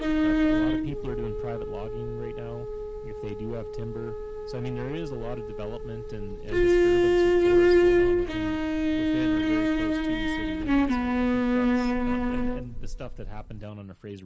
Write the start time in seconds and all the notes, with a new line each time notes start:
0.00 D#4
0.87 G#4
6.52 F4
8.28 D#4
10.66 C#4
10.88 B3